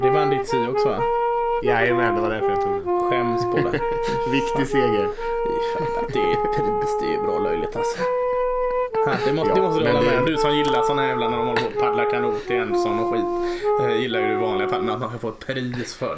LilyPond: \new Staff \with { instrumentName = "saxophone" } { \time 4/4 \tempo 4 = 128 g'4 ais'8 gis'8 ais'4. gis'16 g'16 | f'4 g'4 f'2 | ais'2 gis'4 ais'4~ | ais'4 gis'2.~ |
gis'8 ais'8 b'2 a'8 gis'8 | a'4 b'4 a'2~ | a'4 gis'4. fis'8 f'4~ | f'4 gis'4 fis'2 | }